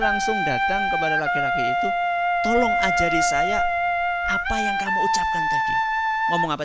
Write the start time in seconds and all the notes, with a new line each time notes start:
0.00 G5
1.25 F5
4.44 G5
4.86 A5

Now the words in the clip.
langsung datang kepada laki-laki itu, tolong ajari saya apa yang kamu ucapkan tadi. Ngomong apa